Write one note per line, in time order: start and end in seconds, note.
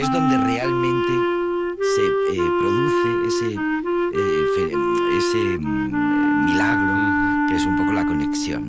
0.00 0.59 C4
0.61 1.77 F4
1.77 2.35 G4
2.35 3.52 F4
3.52 3.82 D#4
3.82 4.11 F4
4.12 4.70 G4
4.70 5.58 F4
5.61 5.89 D#4
5.89 8.68 D4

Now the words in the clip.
es donde realmente se eh, produce ese eh, ese mm, milagro que es un poco la conexión,